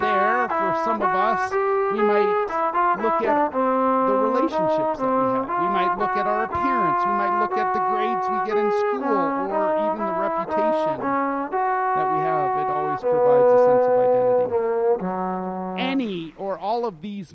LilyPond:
\new Staff \with { instrumentName = "trombone" } { \time 4/4 \tempo 4 = 120 fis'4 e'4 fis'4 g'4 | gis'4 e'8 f'8 e'8 d'8 c'4~ | c'4 dis'4 c'4 f'4 | fis'4 f'2 fis'4~ |
fis'4 gis'4 cis'4 dis'4 | e'4 dis'4 cis'4 fis'4~ | fis'2 b2~ | b4 ais4 fis2 | }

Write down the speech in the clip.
there. For some of us, we might look at the relationships that we have. We might look at our appearance. We might look at the grades we get in school or even the reputation that we have. It always provides a sense of identity any or all of these